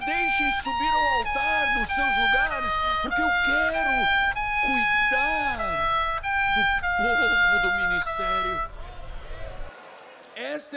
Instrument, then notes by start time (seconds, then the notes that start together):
oboe
0.00 G5
0.64 A#5
1.25 G#5
1.88 G5
2.49 D#5
3.09 F5
3.73 G5
4.35 G#5
5.58 E5
6.22 G5
6.82 F5
8.05 E5